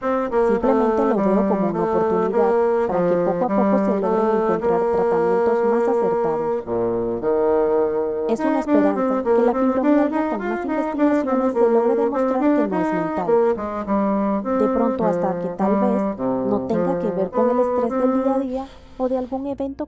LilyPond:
\new Staff \with { instrumentName = "bassoon" } { \time 4/4 \tempo 4 = 104 c'8 ais8 a4 g4 a4 | ais4 f4 g4 a4 | ais2.~ ais8 ais,8~ | ais,8 dis2 dis'8 d'8 c'8 |
ais8 c'8 d'8 dis'8 f'8 dis'8 d'8 c'8 | ais4 c'8 d'8 dis'4 ais8 gis8 | g4 c'4 f4 g4 | c4 f4 b4 c'4 | }